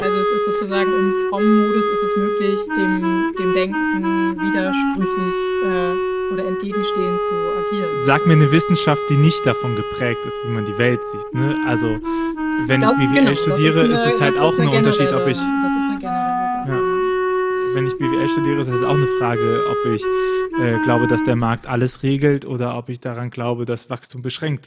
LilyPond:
\new Staff \with { instrumentName = "clarinet" } { \time 4/4 \tempo 4 = 90 gis'4 fis'4 gis'2 | dis'8 e'8 fis'8 dis'8 e'8 dis'8 cis'8 fis'8~ | fis'2 gis'2~ | gis'1~ |
gis'4 dis'4 e'8 dis'8 cis'4 | gis'4 fis'4 gis'4 cis'4 | b4 fis'2 e'4 | fis'4 gis'4 fis'8. e'16 dis'4 | }